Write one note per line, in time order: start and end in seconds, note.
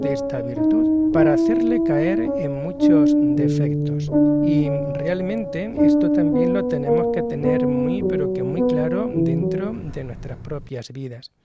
0.00 0.55 C#4
0.55 1.11 D#4
1.14 2.24 E4
2.24 2.79 C#4
2.79 3.35 D4
3.35 4.05 D3
4.11 4.61 D4
4.61 5.73 C#4
5.76 6.32 D4
6.32 6.85 B3
6.85 7.41 A#3
7.43 7.99 B3
8.01 8.57 F#3
8.57 9.12 B3
9.12 9.40 E3
9.40 9.68 F#3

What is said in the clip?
de esta virtud, para hacerle caer en muchos defectos. Y realmente esto también lo tenemos que tener muy, pero que muy claro dentro de nuestras propias vidas.